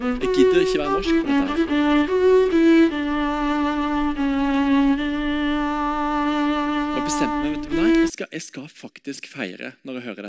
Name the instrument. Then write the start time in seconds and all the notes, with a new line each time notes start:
viola
0.00 B3
0.21 F#4
0.84 G4
1.05 E4
1.25 C#4
1.47 D4
1.56 E4
1.68 D4
2.07 F#4
2.51 E4
2.90 D4
4.16 C#4
4.97 D4
7.72 E4